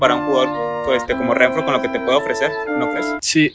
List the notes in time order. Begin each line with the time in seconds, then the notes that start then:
0.00 D4 F4 D5 A5
0.53 A#3 A#5
1.07 C4 E4 C5 G5
1.89 A#4
2.14 C#4 A4 A5
2.66 D4 F5
2.94 E4